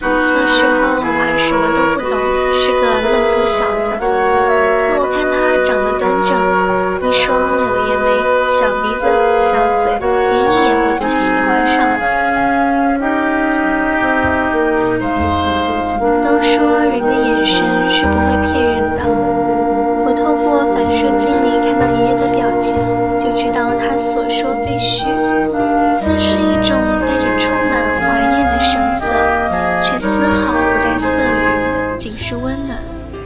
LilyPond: <<
  \new Staff \with { instrumentName = "flute" } { \time 4/4 \tempo 4 = 60 b'4. cis''8 dis''4 e''4 | fis''8 e''8 dis''4 cis''4 dis''4~ | dis''4 f''4 fis''4 gis''8 fis''8 | f''4 dis''2 f''4~ |
f''4 g''2 f''4~ | f''1~ | f''4 g''8 f''8 dis''4 c''4 | f''4 dis''4 cis''4 c''4 | }
  \new Staff \with { instrumentName = "oboe" } { \time 4/4 fis'4 gis'8 ais'8 b'2 | cis''4 b'4 ais'4 b'4~ | b'2 cis''4 gis'4~ | gis'4 g'2 c''4 |
ais'1~ | ais'1~ | ais'2. gis'4~ | gis'4 g'8 gis'8 ais'8 g'8 gis'4 | }
  \new Staff \with { instrumentName = "clarinet" } { \time 4/4 dis'4 e'4 fis'4 gis'4 | fis'1~ | fis'4 gis'4 fis'8 e'8 dis'4 | cis'4 dis'2. |
d'4 dis'2 d'4~ | d'1~ | d'4 dis'8 d'8 dis'2 | cis'8 c'8 ais4 dis'2 | }
  \new Staff \with { instrumentName = "bassoon" } { \time 4/4 b4 e4 b4 ais8 gis8 | ais4 b4 fis4 b4~ | b4 ais8 gis8 ais4 c'4 | cis'2 c'8 ais8 gis4 |
ais4 dis8 f8 g8 dis8 ais4~ | ais1~ | ais4 dis4 g4 gis4 | cis4 dis8 f8 g8 dis8 gis4 | }
>>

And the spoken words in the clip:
那时候我还什么都不懂，是个愣头小子。可我看她长得端正，一双柳叶眉，小鼻子，小嘴，第一眼我就喜欢上了。都说人的眼神是不会骗人的，我透过反射镜里看到爷爷的表情，就知道他所说非虚。那是一种带着充满怀念的神色，却丝毫不带色欲，仅是温暖。